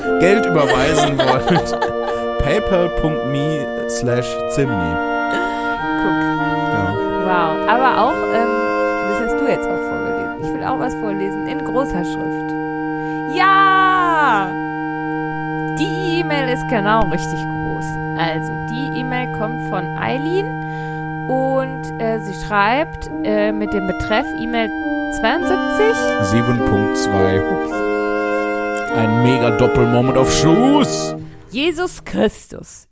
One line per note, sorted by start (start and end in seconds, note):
0.00 1.18 A3
0.00 1.18 C4
0.00 4.63 F4
0.00 0.56 F5
0.56 1.13 D#5
1.16 4.61 A#3
1.16 5.77 A#3
1.16 4.05 D5
4.05 4.63 D#5
4.61 5.77 D4
4.61 8.07 A#4
4.61 5.77 F5
5.77 6.89 D#3
5.77 6.35 D#4
5.77 6.35 G5
6.35 6.93 D4
6.35 6.93 F5
6.89 8.05 G3
6.89 9.25 D#4
6.89 8.05 D#5
8.05 9.21 G#3
8.05 9.22 C5
8.05 10.36 F5
9.21 10.37 A#3
9.21 10.40 D4
9.21 25.42 A#4
10.39 23.08 D#3
10.39 25.40 D#4
10.39 23.64 G5
23.10 24.81 D#4
23.64 24.22 F5
24.22 27.68 G5
24.81 25.38 D4
25.39 25.94 C4
25.39 26.55 D4
25.39 26.57 D5
25.94 26.52 B3
26.56 27.13 C4
26.56 28.86 D#4
26.56 27.70 G4
27.15 27.71 A#3
27.69 28.86 G#3
27.69 28.85 C5
27.69 30.00 F5
28.86 30.03 A#3
28.86 30.02 D4
28.86 29.45 A#4
29.45 30.00 G#4
30.00 31.20 D#3
30.00 31.19 A#3
30.00 31.15 G4
30.00 31.17 D#5